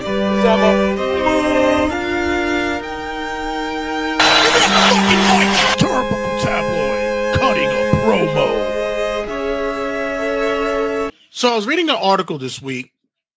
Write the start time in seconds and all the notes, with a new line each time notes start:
0.00 G3 G4 B4 D5
0.96 C4 C5 D#5
1.89 D4 F4 A#4 F5
2.79 D#4 G5
4.61 G3 A#5
5.54 G#3 C5 G#5
8.33 G#4 D#5
9.27 C#4 C#5 E5
10.18 A4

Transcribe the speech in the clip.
Cause I'm a mook. Turnbuckle Tabloid cutting a promo. So I was reading an article this week